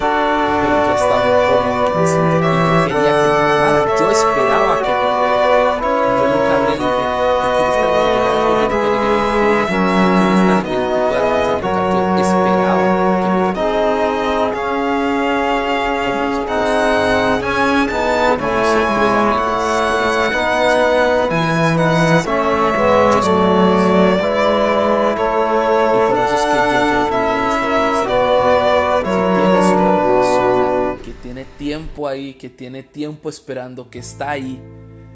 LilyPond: <<
  \new Staff \with { instrumentName = "violin" } { \time 4/4 \tempo 4 = 62 d''2~ d''8 e''8 fis''4 | e''4 d''4 cis''4 dis''4~ | dis''4 e''2 dis''4 | cis''2 dis''4 f''4~ |
f''4 fis''4 gis''8 a''8 gis''4 | fis''2 gis''8 fis''8 e''4 | d''2 cis''4 fis''4 | e''4 d''4 cis''8. b'4~ b'16 | }
  \new Staff \with { instrumentName = "saxophone" } { \time 4/4 a'4 b'4. cis''8 d''4 | cis''4 b'4. ais'8 b'4~ | b'2 ais'4 fis'8 gis'8 | ais'2 gis'2~ |
gis'2. cis''4~ | cis''4 b'2 cis''4~ | cis''4 b'4 a'2~ | a'8 ais'8 b'4 ais'4 fis'4 | }
  \new Staff \with { instrumentName = "trombone" } { \time 4/4 fis'2 g'4 a'4~ | a'8 g'8 fis'4 e'4 fis'4~ | fis'4 gis'4 cis'4 dis'8 e'8 | fis'2 dis'4 cis'4~ |
cis'4 dis'4 cis'8 dis'8 e'4~ | e'4 dis'4 e'8 dis'8 cis'8 b8 | a4 e'2 d'4 | e'4 fis'4 e'8 d'4. | }
  \new Staff \with { instrumentName = "cello" } { \time 4/4 d'4 b4 e4 d4 | a4 b4 cis'4 b4 | a4 gis4 fis4 b4 | fis2 c'4 cis'4~ |
cis'4 c'4 cis'8 b8 a8 gis8 | a4 b4 e4 a8 gis8 | fis4 gis4 a4 d'4 | cis'4 b4 fis4 b,4 | }
>>